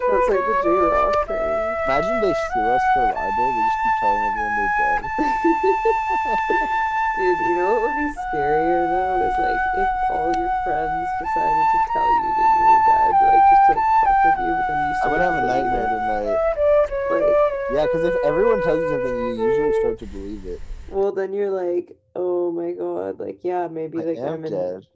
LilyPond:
\new Staff \with { instrumentName = "flute" } { \time 4/4 \tempo 4 = 96 b'8 cis''8 d''4 e''2 | fis''4 a''2 gis''4 | a''1~ | a''4 fis''2.~ |
fis''2 a''4 ais''8 a''8~ | a''4 g''4 a''8 g''8 fis''4~ | fis''2 e''8 d''8 cis''8 d''8 | cis''8 b'2~ b'8 a'4 | }